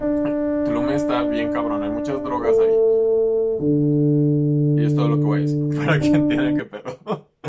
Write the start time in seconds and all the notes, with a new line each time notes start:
0.00 D4
2.42 A3
3.59 D3
6.00 D4